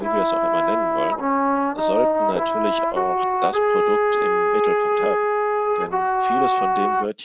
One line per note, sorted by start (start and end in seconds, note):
0.00 1.18 E4
1.19 1.76 C#4
1.76 2.35 D#4
2.36 2.95 E4
2.95 3.52 F#4
3.52 5.88 G#4
5.91 7.05 F#4